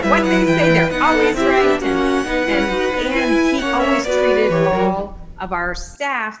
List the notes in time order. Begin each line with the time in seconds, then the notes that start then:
0.00 G3 E4 B4 E5
0.23 F#3 F#5
0.46 E3 G5
0.90 B3 D#4 F#5
1.13 A4
1.33 C4 E4 G4 E5
1.57 B3 D4
1.79 A#3 C#4 F#4 F#5
2.24 B3 D#4 B4
2.45 C#4 E4
2.69 D#4 F#4
2.94 B3 D#4
3.13 E4 G#5
3.58 A#3 C#4 C#5 F#5
3.79 E5
4.03 B3 F#4 B4 D5
4.48 E3 G4 C#5
4.71 F#3 F#4 A#4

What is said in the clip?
what they say, they're always right. And and and he always treated all of our staff,